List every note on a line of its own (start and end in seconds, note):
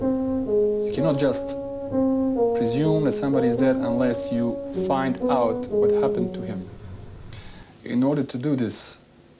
0.00 0.46 C4
0.46 0.93 G#3
0.96 1.90 C#4
1.91 2.35 C4
2.35 2.83 A#3
2.83 3.30 G#3
3.32 3.56 A#3
3.57 3.80 C4
3.80 4.74 C#4
4.74 5.20 F#3
5.20 5.67 B3
5.70 6.15 G#3
6.15 6.62 F#3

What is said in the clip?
You cannot just presume that somebody is dead unless you find out what happened to him. In order to do this,